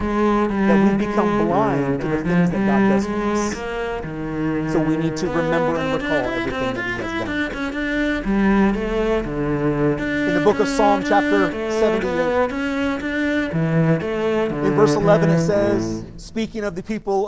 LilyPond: \new Staff \with { instrumentName = "cello" } { \time 4/4 \tempo 4 = 120 gis4 g4 gis4 cis4 | dis8 f8 g4 gis4 ais4 | dis2~ dis8 b4 c'8 | d'8 e'8 c'8 f'8 e'8 d'8 cis'8 d'8~ |
d'8 g4 a4 d4. | d'4 cis'4 d'4 a4 | b4 cis'4 d'4 e4 | a4 d4 e4 a,4 | }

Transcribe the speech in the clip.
that we've become blind to the things that God does for us. So we need to remember and recall everything that He has done. In the book of Psalm, chapter 78, in verse 11, it says, speaking of the people